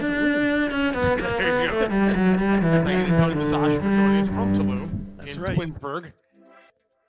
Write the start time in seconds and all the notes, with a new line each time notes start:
0.00 D4
0.71 C#4
0.94 B3
1.20 A#3
1.42 B3
1.70 A3
1.90 G3
2.15 F#3
2.38 G3
2.61 E3
2.86 F#3
3.08 E3
3.33 D3
3.81 G3
4.29 G2